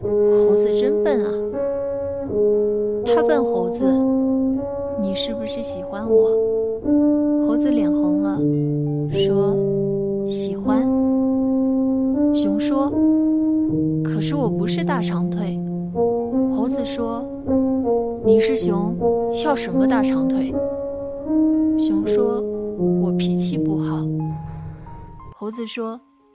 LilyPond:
\new Staff \with { instrumentName = "tuba" } { \time 4/4 \tempo 4 = 79 gis2 cis'4 gis4 | ais4 c'4 cis'2 | a4 d'2 d4 | g2 c'2 |
d'4 dis'4 dis4 f4~ | f4 ais8 c'8 cis'4 c'8 ais8 | a8 f8 ais4 c'4 cis'4 | dis'4 gis4 f4 dis4 | }